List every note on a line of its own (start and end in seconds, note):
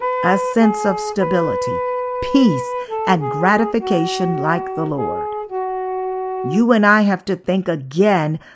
0.00 0.56 B4
0.58 1.15 G#4
1.18 2.87 B4
2.87 3.16 A4
3.16 3.74 G#4
3.77 4.92 F#4
4.92 5.46 G#4
5.46 6.61 F#4